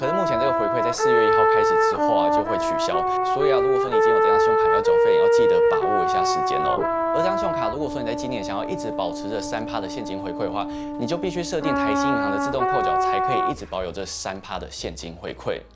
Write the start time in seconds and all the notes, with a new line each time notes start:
0.00 E4
0.98 A4
1.96 D4
2.44 E4
2.92 F#4
3.39 G4
3.91 A4
4.84 A#4
5.81 F#4
6.79 E4
7.75 D4
11.60 C#4
12.59 F#4